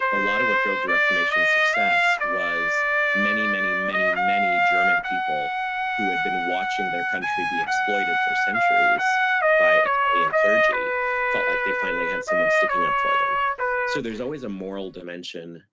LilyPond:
\new Staff \with { instrumentName = "trumpet" } { \time 4/4 \tempo 4 = 137 c''2 d''4 dis''4 | f''4 d''2.~ | d''4 dis''8 f''2 fis''8~ | fis''1~ |
fis''8 gis''4 fis''2 f''8~ | f''8 fis''4 dis''4 cis''4 dis''8~ | dis''8 b'2.~ b'8 | dis''4 cis''2 b'4 | }